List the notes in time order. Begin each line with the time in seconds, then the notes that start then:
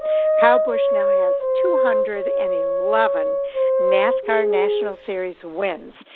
0.00 D#5
0.69 C#5
1.39 C5
2.12 C#5
3.53 C5
4.23 G#4